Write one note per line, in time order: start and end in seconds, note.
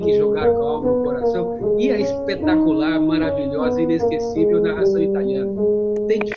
0.00 0.39 G#3
0.41 0.80 A#3
0.82 1.21 B3
1.21 1.60 A#3
1.61 1.98 G#3
1.98 2.38 C#4
2.42 3.21 D#4
3.21 3.60 C#4
3.60 3.99 B3
3.99 4.35 A#3
4.35 4.75 G#3
4.77 5.56 G3
5.56 6.33 G#3